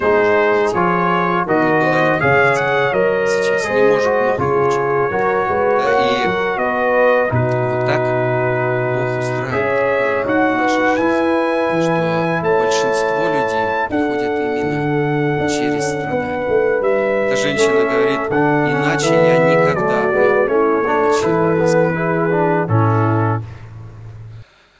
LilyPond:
<<
  \new Staff \with { instrumentName = "trumpet" } { \time 4/4 \tempo 4 = 82 c''4 cis''4 dis''4 f''8 fis''8 | dis''2 cis''2 | fis''4 dis''4 b'2~ | b'4 e''4 fis''4 gis''4~ |
gis''4 a''2 fis''4~ | fis''2. e''4~ | e''4 fis''4 e''4 d''4 | cis''4 b'2 a'4 | }
  \new Staff \with { instrumentName = "horn" } { \time 4/4 gis'2 ais'8 c''8 cis''4~ | cis''4 c''4 gis'4 ais'8 b'8 | cis''8 ais'8 b'4 fis'2~ | fis'4 cis''4. b'4.~ |
b'4 cis''2 a'4~ | a'2 b'2 | a'2~ a'8 gis'8 fis'4 | e'8 a'4. gis'4 e'4 | }
  \new Staff \with { instrumentName = "trombone" } { \time 4/4 dis'4 f'4 fis'4 gis'4 | ais'4 gis'8 fis'8 f'4 fis'4~ | fis'2 dis'2~ | dis'4 gis'4 fis'4 e'4~ |
e'2. d'4~ | d'1 | cis'4 d'8 cis'8 b4 a8 b8 | cis'8 d'8 e'8 b8 e'8 d'8 cis'4 | }
  \new Staff \with { instrumentName = "tuba" } { \time 4/4 gis4 f4 dis4 cis4 | fis4 gis4 cis4 fis8 gis8 | ais8 fis8 b4 b,2~ | b,4 cis'4 dis'4 e'4 |
e4 a2 d'4 | d4 d'8 cis'8 b8 a8 g4 | a4 d4 e4 fis8 gis8 | a4 e2 a,4 | }
>>